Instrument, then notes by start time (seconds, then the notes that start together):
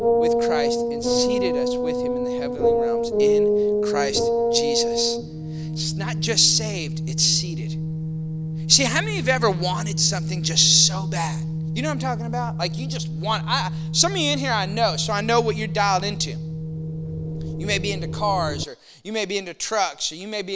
tuba
0.00 A#3
1.03 B3
2.60 A#3
3.10 G#3
4.15 A#3
5.18 D#3